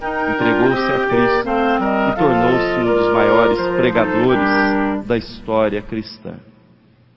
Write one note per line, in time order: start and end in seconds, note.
0.00 0.37 D#4
0.00 0.70 A#4
0.00 1.43 G5
0.37 0.69 D4
0.37 0.73 F4
0.69 1.05 C4
0.69 1.43 G4
0.69 1.05 D#5
1.08 1.44 A#3
1.08 1.44 D5
1.43 1.78 A3
1.43 2.14 C4
1.43 1.80 C5
1.43 1.80 F5
1.78 2.14 G3
1.78 2.15 A#4
1.78 2.15 D#5
2.15 2.86 F3
2.15 3.91 F4
2.15 2.85 A4
2.15 2.50 F5
2.50 2.83 D#5
2.83 3.57 A#3
2.83 3.92 A#4
2.83 3.55 D5
3.57 4.29 F3
3.57 4.28 C5
3.91 4.27 D#4
3.91 4.27 A4
4.27 5.04 G3
4.27 5.02 D4
4.27 4.98 G4
4.27 5.00 A#4